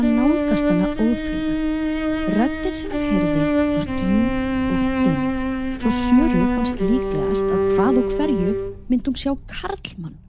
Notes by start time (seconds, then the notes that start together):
0.00 D4
0.95 D#4
2.92 D4
3.86 C4
5.80 B3
6.78 G3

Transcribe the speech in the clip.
að nálgast hana óðfluga. Röttin sem hún heyrði var djúb og dimm. Svo Söru fannst líklegast að hvað og hverju myndi hún sjá Karlmann